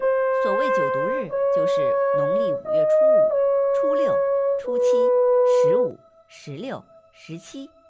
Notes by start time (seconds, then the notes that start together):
0.00 C5
1.29 C#5
2.65 D#5
3.30 C#5
4.64 B4